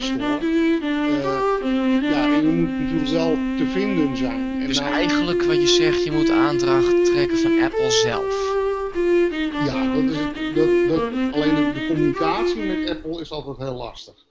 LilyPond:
\new Staff \with { instrumentName = "viola" } { \time 4/4 \tempo 4 = 148 c'8 d'8 e'4 d'4 g'4 | c'4 d'4 c'2~ | c'1 | d'4 f'2 e'4 |
f'2 e'4 a'4 | g'2 f'4 dis'8 d'8 | c'4 d'8 dis'8 f'4 ais8 c'8 | d'4 dis'8 f'8 g'8 f'8 dis'4 | }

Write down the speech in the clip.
store. Ja, en je moet natuurlijk wel te vinden zijn. En dus nou, eigenlijk wat je zegt, je moet aandracht trekken van Apple zelf. Ja, dat is het, dat, dat, alleen de, de communicatie met Apple is altijd heel lastig.